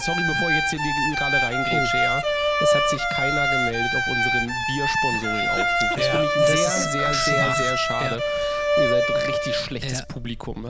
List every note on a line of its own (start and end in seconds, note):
0.00 0.74 G5
0.77 1.12 A5
1.12 1.49 G5
1.51 2.23 F5
2.23 2.97 D5
2.97 3.71 F5
3.72 4.46 G5
4.48 5.22 A5
5.23 5.97 F5
5.97 6.69 D5
6.69 8.17 E5
8.18 9.66 D5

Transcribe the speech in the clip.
Sorry, bevor ich jetzt hier die- gerade reingrätsche, ja. Es hat sich keiner gemeldet auf unseren Biersponsoring-Aufruf. Das Ja, finde ich sehr, sehr, sehr, schwach. sehr schade. Ihr seid richtig schlechtes Ja. Publikum.